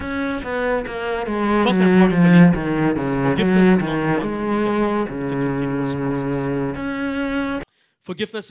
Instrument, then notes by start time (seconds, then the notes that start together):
cello
0.00 C#4
0.43 B3
0.86 A#3
1.26 G#3
1.68 F#3
2.10 F3
2.54 D#3
2.96 C#3
3.37 F#3
3.80 D#3
4.21 G#3
5.08 C#3
6.75 C#4